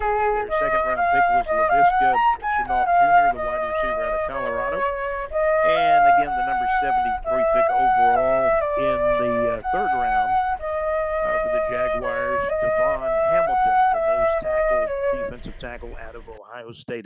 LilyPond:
\new Staff \with { instrumentName = "flute" } { \time 4/4 \tempo 4 = 125 gis'4 dis''4 f''4 dis''8 f''8 | fis''8 ais''8 gis''8 fis''8 f''4 dis''4~ | dis''4 cis''2 dis''4 | f''4 fis''2 e''4 |
fis''4 e''4 d''2 | fis''2 dis''2~ | dis''4 cis''4 dis''4 e''4 | fis''4 e''4 dis''4 cis''4 | }